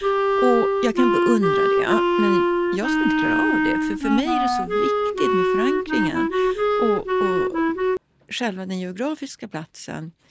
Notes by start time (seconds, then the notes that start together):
0.01 G4
0.94 F4
1.39 G4
1.86 F4
2.81 D#4
3.99 C#4
4.23 B3
4.67 G#4
5.14 F#4
5.86 D#4
6.11 E4
6.29 F#4
6.54 G#4
7.04 F#4
7.50 E4
7.74 F#4